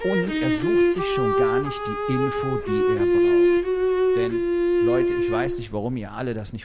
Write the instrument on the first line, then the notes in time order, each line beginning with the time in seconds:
viola
0.00 A#4
0.27 D#4
0.62 F4
0.97 G4
1.64 G#4
2.66 F#4
2.97 F4
3.63 F#4
4.30 F4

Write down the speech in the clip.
Und er sucht sich schon gar nicht die Info, die er braucht. Denn Leute, ich weiß nicht, warum ihr alle das nicht